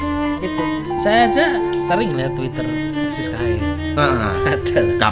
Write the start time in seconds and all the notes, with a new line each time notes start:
0.00 D4
0.41 D#4
0.84 F4
2.52 D#4
2.94 D4
3.12 D#4
3.38 F4
3.59 D4
3.77 D#4
3.99 F4
4.21 G4
4.61 F4